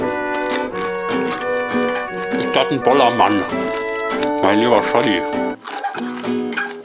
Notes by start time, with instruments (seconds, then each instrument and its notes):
0.00 tuba B3, trombone D4, horn F#4, trumpet B4
0.70 tuba F#3, trombone F#4, horn A#4, trumpet C#5
1.37 tuba B3, horn B4, trumpet D5
2.07 tuba F#3, horn A#4, trumpet C#5
2.77 tuba B3, horn B4, trumpet D5
3.46 tuba C#4, trombone E4, horn A4, trumpet E5
4.18 trombone D4, tuba D4, trumpet F#5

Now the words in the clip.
Ist das ein Bollermann? Mein lieber Scholli.